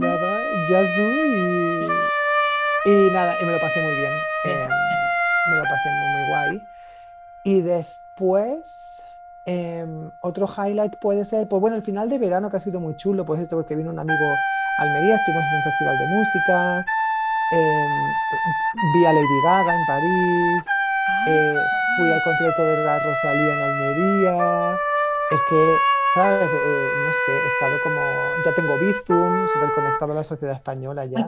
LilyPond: \new Staff \with { instrumentName = "trumpet" } { \time 4/4 \tempo 4 = 64 dis''2 d''4 dis''4~ | dis''4 f''4 g''4 f''4~ | f''1~ | f''2. g''4~ |
g''2 a''2 | ais''8 b''8 a''4 g''4 fis''4 | e''2 d''4 cis''4 | b'2. a'4 | }